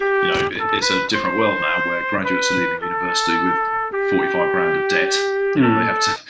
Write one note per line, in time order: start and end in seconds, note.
0.00 0.53 G4
0.58 0.81 A4
0.81 1.09 B4
1.14 2.23 C5
2.23 2.79 B4
2.81 3.92 A4
3.92 5.60 G4
5.61 6.16 A4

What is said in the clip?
You know, it, it's a different world now where graduates are leaving university with 45 grand of debt. You know, Mm. they have to